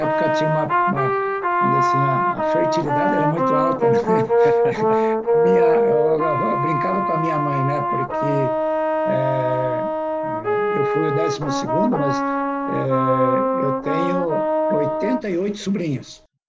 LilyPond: \new Staff \with { instrumentName = "trombone" } { \time 4/4 \tempo 4 = 126 dis'4. f'8 g'4 f'4~ | f'4 dis'4 d'4 c'4 | ais8 a8 ais4 a4 ais4~ | ais4 f'2.~ |
f'4 dis'2.~ | dis'2 gis'2 | cis'8 dis'8 cis'2 c'4~ | c'4 cis'4 dis'2 | }